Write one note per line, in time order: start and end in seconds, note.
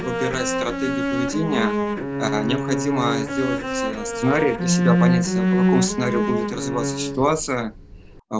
0.00 0.33 A#3
0.34 0.67 C4
0.69 1.32 C#4
1.32 1.97 G#3
2.00 3.28 C#3
3.28 3.60 C#4
3.61 3.93 C4
3.94 4.59 A#3
4.59 5.24 F3
5.25 5.87 F#3
5.87 6.52 G#3
6.53 7.18 C#3